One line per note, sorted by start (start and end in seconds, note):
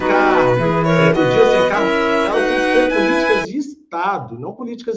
0.00 0.56 B3
0.00 0.56 D#4
0.00 0.58 F#4
0.00 0.84 B4
0.57 1.16 E3
0.57 1.11 E4
0.57 0.86 G#4
0.84 1.15 A#4
0.84 1.12 C#5
1.11 1.73 B3
1.11 1.69 F#4
1.11 1.73 B4
1.11 1.72 D#5
1.73 2.31 C#4
1.73 2.30 E4
1.73 2.31 A#4
1.73 2.31 E5
2.30 2.90 D#4
2.30 2.88 F#4
2.30 3.45 B4
2.30 2.89 F#5
2.89 3.45 E4
2.89 3.45 G#5